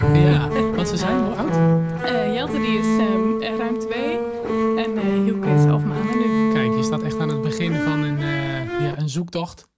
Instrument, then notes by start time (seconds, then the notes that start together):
double bass
0.01 D3
0.50 A3
0.76 G#3
0.99 F#3
1.49 E3
1.97 B3
2.48 A3
3.95 A#3
4.48 A3
4.99 G3
5.45 D3
5.94 A3
7.70 D4
8.18 E4
8.66 F4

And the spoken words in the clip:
Ja. ja, want ze zijn hoe oud? Jelte die is um, ruim twee. En Hielke is elf maanden nu. Kijk, je staat echt aan het begin van een, ja, een zoektocht.